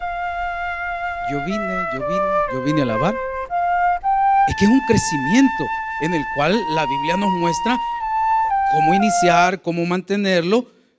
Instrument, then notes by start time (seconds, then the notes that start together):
flute
0.00 F5
1.49 E5
1.99 D5
2.47 C5
3.48 F5
4.02 G5
4.49 A5
6.51 A#5
8.00 A5
8.49 G5
8.99 F5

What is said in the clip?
Yo vine, yo vine, yo vine a alabar. Es que es un crecimiento en el cual la Biblia nos muestra cómo iniciar, cómo mantenerlo,